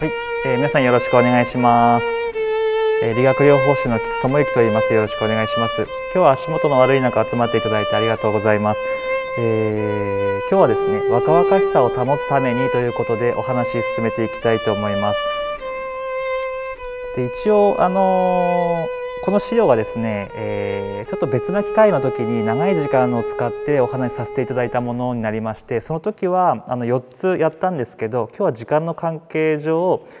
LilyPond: \new Staff \with { instrumentName = "violin" } { \time 4/4 \tempo 4 = 77 ais'4 c''4 ais'4 a'4 | c''4 ais'8 c''4 d''4 c''8~ | c''4. d''4 c''4.~ | c''8 b'4 g'2 b'8~ |
b'8 c''2 d''4. | c''4. b'2~ b'8~ | b'2 ais'4 gis'4~ | gis'1 | }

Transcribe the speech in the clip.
はい、えー、皆さんよろしくお願いします。えー理学療法士の吉智之と言います。よろしくお願いします。今日は足元の悪い中集まっていただいてありがとうございます。えー今日はですね若々しさを保つためにということでお話し進めていきたいと思います。で一応あのーこの資料がですね、えーちょっと別な機会の時に長い時間を使ってお話しさせていただいたものになりましてその時はあの4つやったんですけど今日は時間の関係上、